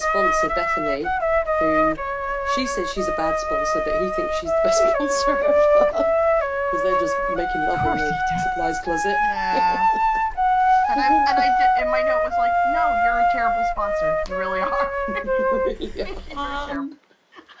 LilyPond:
\new Staff \with { instrumentName = "flute" } { \time 4/4 \tempo 4 = 122 dis''4 e''4 fis''8 e''8 dis''4 | cis''2 dis''2~ | dis''4 e''4 cis''4 d''4 | e''4 cis''2 fis''4~ |
fis''2 gis''4 a''4~ | a''4 fis''4 gis''4 fis''4 | dis''4 f''2. | dis''4 cis''2 c''4 | }